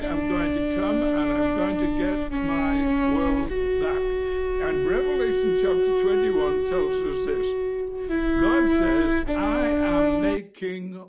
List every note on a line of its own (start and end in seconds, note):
0.00 2.30 D4
2.30 3.46 C#4
3.49 8.09 F#4
8.09 9.24 E4
9.27 10.37 D4